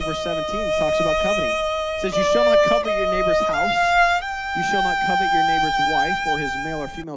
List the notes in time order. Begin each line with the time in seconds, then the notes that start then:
0.00 D#5
2.12 D5
2.85 D#5
3.53 F5
4.21 G5